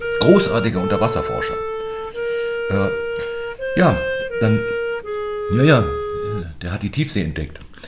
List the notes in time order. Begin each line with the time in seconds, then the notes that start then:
0.00 A#4
0.72 A4
2.13 A#4
3.58 C5
4.30 A#4
5.03 G#4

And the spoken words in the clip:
großartiger Unterwasserforscher. Äh, ja, dann, ja, ja, äh, der hat die Tiefsee entdeckt.